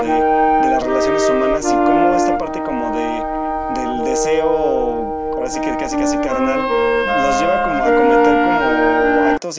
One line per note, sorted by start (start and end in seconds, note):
0.00 0.82 D#3
0.00 0.78 D#4
0.00 6.26 A#4
0.00 0.80 G5
0.80 1.60 D#4
0.80 1.61 G4
0.80 1.58 D#5
1.61 2.39 D4
1.61 2.38 F4
1.61 2.39 F5
2.38 7.82 D#4
2.38 3.95 D#4
2.38 7.06 G5
3.95 5.50 D#3
5.51 5.90 D#4
5.90 6.29 D4
6.27 6.68 C4
6.27 7.83 C5
6.68 7.04 A#3
7.04 7.82 G#3
7.04 8.60 F5
7.82 8.61 A#3
7.82 8.60 D4
7.82 9.37 A#4
8.60 9.37 D#3
8.60 9.00 D#4
8.60 9.37 G5
9.00 9.37 D4